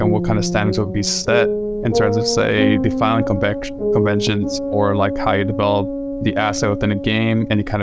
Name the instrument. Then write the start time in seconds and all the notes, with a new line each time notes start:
tuba
0.00 F3
0.63 F#3
1.25 G#3
1.91 A#3
2.56 C4
3.16 C#4
3.78 G#3
4.41 C#4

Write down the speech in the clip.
and what kind of standards would be set in terms of, say, defining conventions or like how you develop the asset within a game, any kind